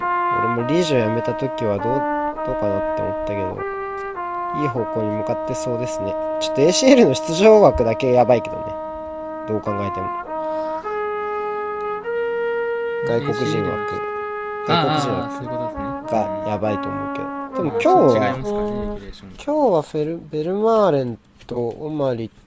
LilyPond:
\new Staff \with { instrumentName = "trombone" } { \time 4/4 \tempo 4 = 101 f'4 dis'2 d'4 | dis'2 g'4 f'4 | dis'1~ | dis'1~ |
dis'16 f'4 dis'4 gis'4.~ gis'16~ | gis'16 ais'2 gis'4.~ gis'16~ | gis'4 cis'4 dis'8 cis'8 dis'4 | cis'4. c'16 ais16 c'4 gis4 | }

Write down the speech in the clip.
俺もリージョン辞めた時はどうどうかなって思ったけどいい方向に向かってそうですね。ちょっと ACL の出場枠だけやばいけどね。どう考えても。外国人枠。の外国人枠がうん。やばいと思うけどでもまあ今日は今日はフェルベルマーレンとオマリ